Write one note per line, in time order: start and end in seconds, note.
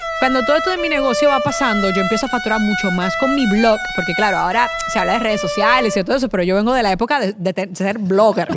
0.00 0.75 E5
0.76 1.48 D5
1.48 2.23 E5
2.25 3.00 F#5
3.01 3.38 E5
3.38 3.56 F#5
3.56 3.72 G5
3.72 4.47 F#5
4.51 5.26 E5
5.28 6.03 D5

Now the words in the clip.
Cuando todo esto de mi negocio va pasando, yo empiezo a facturar mucho más con mi blog, porque claro, ahora se habla de redes sociales y todo eso, pero yo vengo de la época de, de te- de ser blogger.